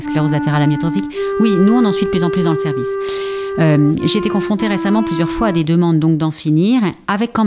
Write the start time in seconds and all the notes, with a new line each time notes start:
0.00 D4
1.12 G4
3.95 F4
4.55 E4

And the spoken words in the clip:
sclérose latérale amyotrophique. Oui, nous on en suit de plus en plus dans le service. Euh, j'ai été confrontée récemment plusieurs fois à des demandes donc d'en finir, avec quand